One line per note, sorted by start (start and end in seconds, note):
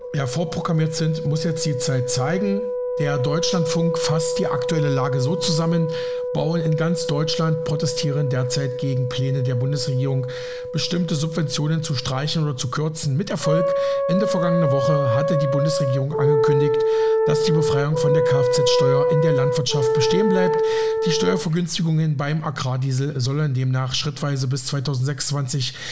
0.00 13.40 B4
13.40 16.09 C#5
16.11 17.90 A4
17.91 19.69 B4
19.69 21.48 A4